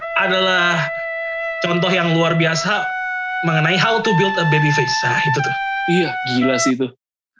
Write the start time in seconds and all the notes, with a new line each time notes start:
0.00 E5
2.70 F#5
4.03 A5
5.37 G5
6.04 F#5
6.40 E5